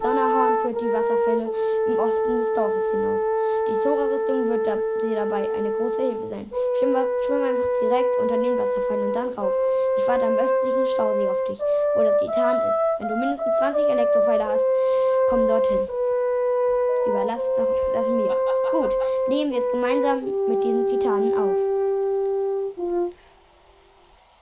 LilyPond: \new Staff \with { instrumentName = "horn" } { \time 4/4 \tempo 4 = 83 a'4 ais'4 a'2~ | a'1~ | a'4 b'2.~ | b'4 c''2. |
d''4 e''4 f''8 e''8 d''4 | c''2 b'2 | c''2. b'4 | g'2.~ g'8 f'8 | }